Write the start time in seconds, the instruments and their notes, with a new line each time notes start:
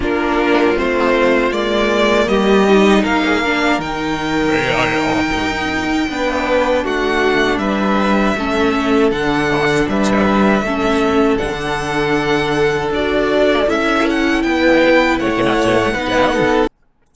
0.00 cello A#3, viola D4, violin F4 A#4
0.75 cello A3, viola C4, violin C5
1.51 cello G#3, viola A#3, violin D5
2.27 cello G3, violin G4 D#5
2.68 viola D#4
3.02 cello A#3, violin A#4 F5
3.24 violin G#4
3.41 viola D4, violin A#4
3.78 cello D#3, viola D#4, violin G5
5.32 cello D#4
6.08 cello B3, viola D4, violin B4
6.83 cello A3, violin F#4 F#5
7.58 cello G3, violin B4 E5
8.35 cello A3, viola C#4, violin A4
9.11 cello D3, viola D4, violin F#5
9.88 cello G3, violin B4 E5
10.61 cello A3, viola C#4, violin A4
11.37 cello D3, viola D4, violin F#5
12.90 cello D4, viola F#4, violin D5
13.67 cello C#4, viola E4, violin E5
14.09 violin F#5
14.42 cello B3, violin B4 G5
15.19 cello A3, violin C#5 F#5
15.93 cello B3, viola D#4, violin B4
16.33 violin A4